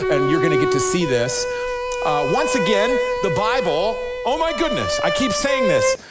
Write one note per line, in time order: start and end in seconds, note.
0.00 0.99 F#4
0.99 4.46 B4
4.47 5.46 D5
5.46 5.95 C5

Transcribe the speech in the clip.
And you're going to get to see this. Uh, once again, the Bible oh my goodness, I keep saying this.